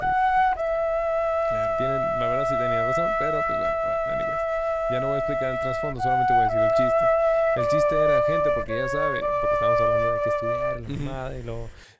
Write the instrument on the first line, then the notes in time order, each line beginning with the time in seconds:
flute
0.00 F#5
0.55 E5
5.96 F#5
6.48 E5
7.56 D5
8.67 C#5
9.20 D5